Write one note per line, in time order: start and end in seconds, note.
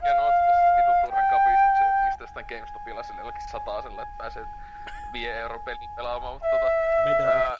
0.00 1.07 F5
1.09 2.13 G5
2.13 6.41 G#5
6.41 7.48 E5